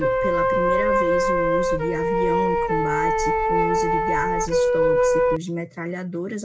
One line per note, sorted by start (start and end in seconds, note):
0.00 1.78 C5
1.78 2.68 A#4
2.68 4.47 A4
4.49 5.36 B4